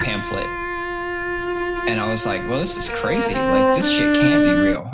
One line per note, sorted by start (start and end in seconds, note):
0.00 2.85 F4
2.87 3.33 A#3
3.33 3.81 C4
3.81 4.76 D4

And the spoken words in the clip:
pamphlet. And I was like, well, this is crazy. Like, this shit can't be real.